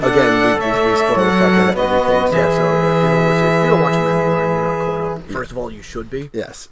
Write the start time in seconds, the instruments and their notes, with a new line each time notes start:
0.00 cello D4, trombone A4, saxophone D5, violin F#5
0.55 cello A3, saxophone C#5, violin E5
1.16 cello F#3, violin F#5
1.72 cello B3, trombone F#4, saxophone B4, violin D#5
2.30 cello E3, trombone G#4, violin E5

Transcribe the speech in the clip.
Oh, again, we this, we spoil the fuck out of everything. So yeah so yeah if you don't listen if you don't watch Mandalorian you're not caught up first of all you should be yes.